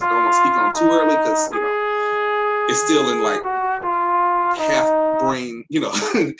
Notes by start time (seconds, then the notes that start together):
0.00 F4
0.74 D#4
1.52 G#4
3.43 F#4
3.82 F4
4.57 D#4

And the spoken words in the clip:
I don't want to speak on too early because you know it's still in like half brain, you know,